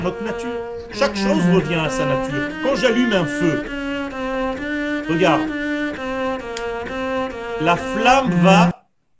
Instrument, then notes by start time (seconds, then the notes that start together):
cello
0.00 A#3
0.93 G#3
1.15 G3
1.36 F3
1.62 A#3
1.85 C4
2.30 D4
2.50 D#4
2.75 F4
3.19 D4
3.66 C#4
4.11 C4
4.58 D4
5.04 D#4
5.48 D4
5.97 C4
6.40 A#3
6.88 C4
7.31 A#3
7.79 C4
8.25 F3